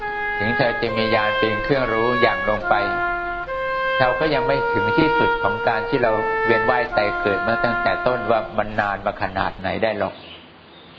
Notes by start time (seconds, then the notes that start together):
0.00 G#4
0.87 C5
1.74 C#5
2.61 F4
3.46 C5
4.32 A#4
6.03 A4
6.90 F4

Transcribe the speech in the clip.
ถึงเธอจะมียานเป็นเครื่องรู้อย่างลงไปเราก็ยังไม่ถึงที่สุดของการที่เราเวียนว่ายตายเกิดมาตั้งแต่ต้นว่ามันนานมาขนาดไหนได้หรอก